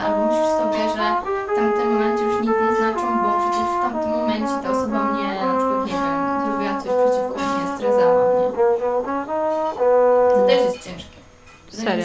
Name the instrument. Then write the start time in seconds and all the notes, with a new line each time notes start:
trombone
0.00 D#4
0.98 F4
1.24 G4
1.47 G#4
2.46 A4
2.95 F4
3.92 D#4
4.39 C#4
4.63 C4
4.88 C#4
5.39 C4
5.88 C#4
6.84 B3
7.36 C#4
7.80 B3
8.55 A#3
8.78 B3
9.05 C#4
9.27 D#4
9.78 B3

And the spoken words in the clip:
Albo myślisz sobie, że tamte momenty już nic nie znaczą, bo przecież w tamtym momencie ta osoba mnie na przykład, nie wiem, zrobiła coś przeciwko mnie, stresowała mnie. To też jest ciężkie. To też Serio?